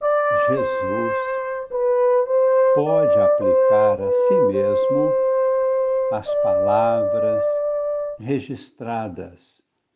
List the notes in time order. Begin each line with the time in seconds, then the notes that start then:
0.01 D5
0.56 C5
1.70 B4
2.26 C5
2.85 D5
3.40 C5
3.99 B4
4.53 C5
6.25 D5